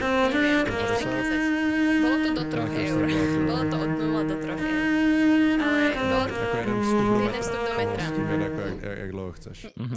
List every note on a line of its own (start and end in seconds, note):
0.00 0.32 C4
0.32 0.66 D4
0.68 1.00 A#3
1.00 2.36 D#4
2.38 4.58 D#3
4.58 5.59 D#4
5.59 5.93 D4
5.93 6.28 C4
6.29 6.63 A#3
6.64 7.29 G#3
7.29 7.97 A#3
7.99 8.67 D#3